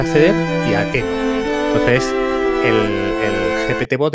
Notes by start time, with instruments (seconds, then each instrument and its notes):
0.00 cello E3, viola E4, violin B4 G5
0.46 viola D4
0.95 cello A3, viola C4, violin A4 F#5
1.44 cello B3, viola D4
1.94 cello C4, viola E4, violin G4 E5
2.42 cello B3
2.86 cello A3, violin C5 F#5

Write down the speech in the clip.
acceder y a qué no. Entonces, el, GPT-bot